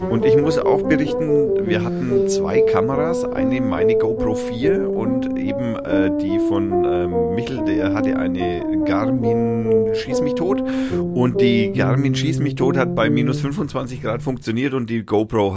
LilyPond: \new Staff \with { instrumentName = "tuba" } { \time 4/4 \tempo 4 = 143 g8 a8 b8 g8 c'8 b8 a8 g8 | f4 g4 a4 b4 | c'4 a4 b4 g4 | c'4 cis'4 d'4 e'4 |
f'4 ais4 dis'8 d'8 c'4 | f'8 dis'8 d'8 c'8 ais4 a4 | b4 c'4 f4 g4 | c2 f4 d4 | }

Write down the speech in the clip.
Und ich muss auch berichten, wir hatten zwei Kameras, eine meine GoPro 4 und eben äh, die von ähm, Michel, der hatte eine Garmin Schieß mich tot und die Garmin Schieß mich tot hat bei minus 25 Grad funktioniert und die GoPro